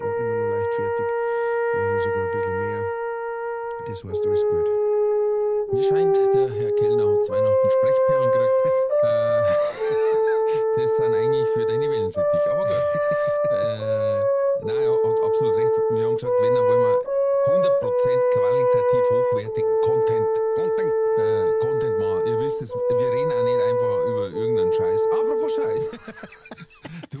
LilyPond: \new Staff \with { instrumentName = "horn" } { \time 4/4 \tempo 4 = 74 ais'1~ | ais'4 gis'2 g'4 | gis'4 c''2 d''4 | a'2. d''4~ |
d''4 cis''4 a'2 | b'4 cis''4 b'2 | a'1 | b'2 a'2 | }